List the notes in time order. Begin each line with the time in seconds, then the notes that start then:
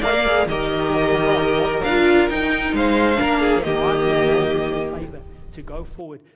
0.00 A#3 A#4 D5 F5
0.26 G#4
0.46 D#3 G4 A#4 D#5
1.83 D4 F4 F5
2.29 D#4 G5
2.72 G#3 C5 F5
3.15 A#3 D4 A#4
3.40 G#4
3.62 D#3 A#3 G4 D#5